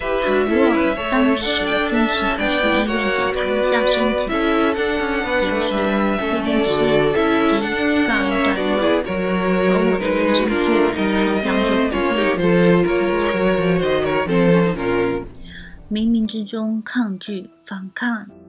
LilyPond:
<<
  \new Staff \with { instrumentName = "violin" } { \time 4/4 \tempo 4 = 126 e''2. fis''8 g''8 | a''4 g''4 fis''4 d''4~ | d''4 e''4 fis''2 | e''4. d''4. e''4 |
fis''4. e''8 d''4 cis''4~ | cis''4 b'4 ais'4 dis''4~ | dis''4 cis''4 c''4 cis''4~ | cis''4 dis''8 cis''8 c''4 ais'4 | }
  \new Staff \with { instrumentName = "violin" } { \time 4/4 b'4 a'8 b'8 cis''4 d''4 | e''4 d''4 cis''4 b'4~ | b'4 a'2 b'4~ | b'4 a'2.~ |
a'4 cis''4 fis'8 gis'8 ais'4~ | ais'4. gis'16 fis'16 f'4 ais'4 | c''4 f'8 g'8 a'4 ais'4~ | ais'4 c''8 ais'8 a'4 f'4 | }
  \new Staff \with { instrumentName = "viola" } { \time 4/4 g'8 fis'8 e'4 a'2~ | a'4 d'8 e'8 fis'2~ | fis'4 e'4 d'2~ | d'4 cis'4 fis'4 e'4 |
d'4 cis'4 d'8 e'8 fis'4~ | fis'4 dis'4 d'4 dis'4 | c'4 cis'8 dis'8 f'2 | fis'2 c'8 cis'16 dis'16 cis'4 | }
  \new Staff \with { instrumentName = "cello" } { \time 4/4 e'8 d'8 cis'4 a4 d'4~ | d'8 cis'8 b4 ais4 b4~ | b4 cis'4 d'8 cis'8 b8 a8 | g4 a4 d4 cis'4 |
d'4 ais4 b4 fis4~ | fis4 gis4 ais8 a8 g4 | a4 ais4 f4 ais8 gis8 | fis8 f8 dis4 f4 ais,4 | }
>>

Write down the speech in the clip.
倘若当时坚持他去医院检查一下身体，也许这件事即告一段落，而我的人生剧本好像就不会如此的精彩。冥冥之中，抗拒、反抗。